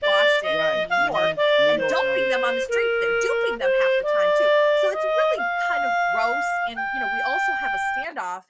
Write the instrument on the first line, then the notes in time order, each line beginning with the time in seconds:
clarinet
0.02 D5
0.43 D#5
0.89 F5
1.12 D#5
1.36 D5
1.78 C5
2.69 A#4
3.60 C5
4.03 D5
4.92 D#5
5.36 F5
6.75 G5